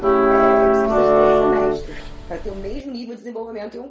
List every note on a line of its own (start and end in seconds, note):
0.00 0.90 C#3
0.00 1.79 A3
0.00 0.88 E4
0.00 0.89 G4
0.88 1.80 D3
0.88 1.77 D4
0.88 1.78 F#4